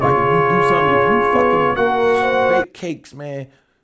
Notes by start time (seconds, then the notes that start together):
0.00 C#3 F4 G#4 C#5
0.87 C#4
1.33 B3
1.76 A#3 F#4 A#4 F#5
2.21 C5